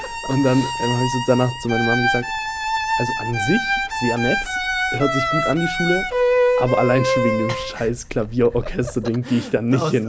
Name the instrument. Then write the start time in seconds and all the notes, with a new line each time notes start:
violin
0.00 A#5
1.68 G5
2.22 A5
3.32 G5
3.90 A5
4.17 G5
4.45 F#5
5.00 E5
5.56 F#5
6.11 B4
6.65 C5